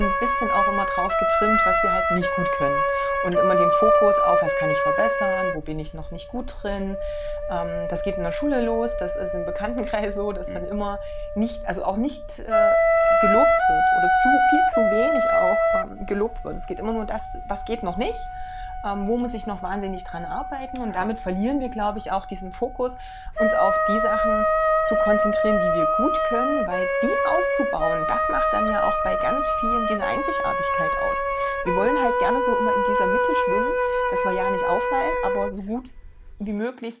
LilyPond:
\new Staff \with { instrumentName = "flute" } { \time 4/4 \tempo 4 = 54 cis''4 e''4 cis''4 d''4 | cis''4 d''2.~ | d''2.~ d''16 e''8.~ | e''16 fis''4 e''4 fis''4.~ fis''16~ |
fis''1~ | fis''4 dis''2. | cis''4 dis''2 cis''4~ | cis''8 b'2.~ b'8 | }